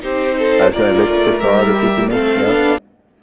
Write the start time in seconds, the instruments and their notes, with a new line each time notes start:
0.00 cello C4, viola D#4, violin G4 C5
0.38 violin A4
0.71 cello A#3, viola F4, violin A#4 D5
1.07 cello A3
1.39 cello G3, viola G4, violin E5
2.10 cello A3, viola C4, violin A4 F5
2.44 cello B3, viola D4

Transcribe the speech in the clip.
Also eine letzte Frage bitte noch, ja? ja.